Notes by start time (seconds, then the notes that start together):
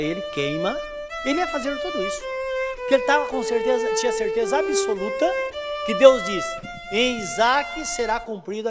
0.02 D5
1.09 E5
1.64 D5
2.20 C5
2.76 B4
3.31 A4
4.40 G4
4.96 C5
5.52 D5
6.04 E5
6.63 F5